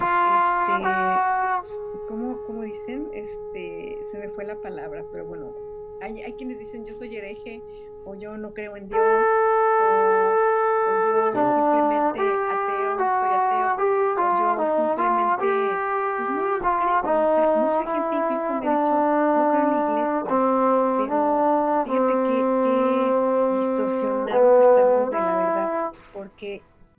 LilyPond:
\new Staff \with { instrumentName = "trombone" } { \time 4/4 \tempo 4 = 74 f'4 fis'4 gis'2~ | gis'1~ | gis'2. a'4~ | a'2 d'4 g'4 |
fis'4 g'8 f'8 dis'8 f'8 g'4~ | g'8 f'8 dis'4 e'4 d'4~ | d'4 c'4 d'4 c'4~ | c'2 b4 e'4 | }